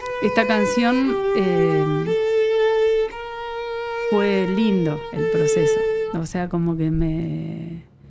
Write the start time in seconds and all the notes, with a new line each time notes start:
0.00 B4
1.05 G4
2.05 A4
3.11 A#4
5.14 A4